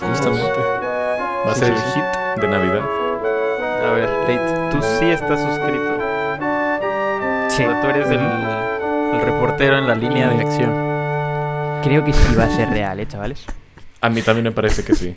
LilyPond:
<<
  \new Staff \with { instrumentName = "trumpet" } { \time 4/4 \tempo 4 = 150 fis''2 gis''2 | a''2 e''4 cis''4 | fis''2 gis''2 | g''4 fis''2 g''4 |
a''4 ais''4 a''2 | g''2 fis''2 | e''4 fis''2.~ | fis''2. a''4 | }
  \new Staff \with { instrumentName = "horn" } { \time 4/4 ais'8 b'8 cis''4 dis''4 cis''4~ | cis''2. gis'4 | cis''4 b'2. | cis''4 a'2. |
d''2 dis''4 d''4~ | d''4 a'2.~ | a'1~ | a'1 | }
  \new Staff \with { instrumentName = "trombone" } { \time 4/4 cis'4 fis'2 f'4 | fis'2 gis'4 e'4~ | e'4 dis'4 e'2~ | e'4 d'4 fis'4 e'4 |
fis'4 g'2 fis'4 | g'8 fis'8 e'4 d'2 | cis'4 d'2.~ | d'2. fis'4 | }
  \new Staff \with { instrumentName = "tuba" } { \time 4/4 fis8 gis8 ais4 b4 cis'4 | fis2 cis'4. b8 | a4 b8 a8 gis8 fis8 e4 | a4 d4 d'4 cis'4 |
d'4 g4 c'4 d'4 | b4 cis'4 d'4 d4 | a4 d2.~ | d2. d'4 | }
>>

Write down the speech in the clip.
Justamente. Va a ser sí, el sí. hit de Navidad. A ver, Late, tú sí estás suscrito. Sí. O sea, tú eres el, el reportero en la línea Y- de acción. Creo que sí va a ser real, ¿eh, chavales? A mí también me parece que sí.